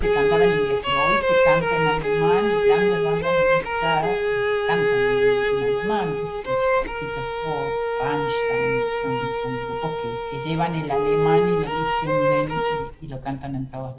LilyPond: \new Staff \with { instrumentName = "violin" } { \time 4/4 \tempo 4 = 149 gis'2 cis''4 c''4 | ais'4 gis'2. | c''4 ais'4 gis'2~ | gis'1 |
c''4 ais'2.~ | ais'1~ | ais'2. gis'4~ | gis'4 ais'4 c''4 ais'4 | }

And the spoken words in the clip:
se cantaba en inglés, pero hoy se canta en alemán y grandes bandas de música cantan en, en, alemán, qué sé yo, Peter Fox, Rammstein, son, son grupos que, que, llevan el alemán y lo difunden y, y lo cantan en todos